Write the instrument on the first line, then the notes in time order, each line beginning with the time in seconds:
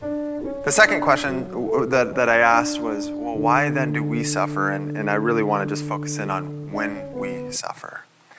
tuba
0.01 D4
0.44 C#4
0.84 D4
1.26 F#3
1.65 A3
1.91 B3
2.11 C#4
2.50 D4
3.34 D3
6.72 D4
6.92 C#4
7.13 B3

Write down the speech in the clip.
The second question that, that I asked was, well, why then do we suffer? And, and I really want to just focus in on when we suffer.